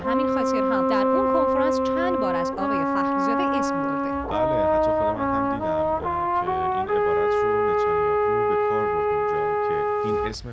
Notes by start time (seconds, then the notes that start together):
0.00 C4
2.57 C#4
4.31 D#4
5.16 C#4
5.59 D#4
6.02 F4
6.45 F#4
6.88 G#4